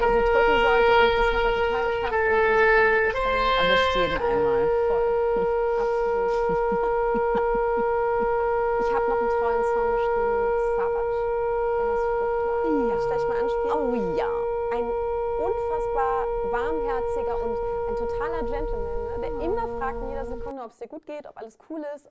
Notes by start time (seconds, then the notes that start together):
0.00 A#4
2.11 A4
3.13 C5
4.20 A#4